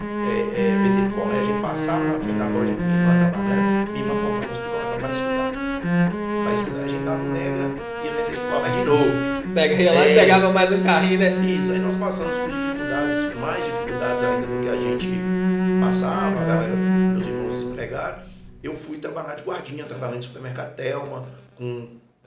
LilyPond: \new Staff \with { instrumentName = "cello" } { \time 4/4 \tempo 4 = 108 gis4 g4 gis4 dis4 | gis,4 f4 g4 gis4 | ais4 c'4 cis'8 f8 gis4 | cis2 ais4 b4 |
cis'4 fis2.~ | fis2 b8 cis'8 d'4 | ais4 b4 b,4 fis4~ | fis4 g8 e8 fis4 b,4 | }